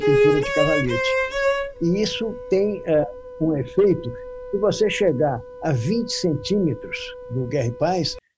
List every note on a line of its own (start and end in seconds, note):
0.00 0.42 G#4
0.42 0.85 C#5
0.88 1.30 C5
1.30 1.72 C#5
1.72 8.19 B4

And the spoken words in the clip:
pintura de cavalete. E isso tem uh, um efeito. Se você chegar a 20 centímetros do Guerra e Paz,